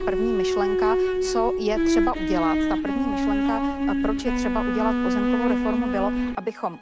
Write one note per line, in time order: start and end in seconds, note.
0.00 1.75 F#4
1.75 2.10 E4
2.15 2.83 D#4
2.83 4.24 C#4
4.24 6.35 B3